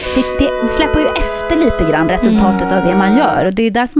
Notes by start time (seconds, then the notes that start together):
0.00 B3 F#4 B4 D#5
0.57 A3
1.16 G#3 G#4 E5
2.31 F#3 C#4 A#4 F#5
2.84 D#4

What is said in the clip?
Det, det släpper ju efter lite grann resultatet av det man gör och det är därför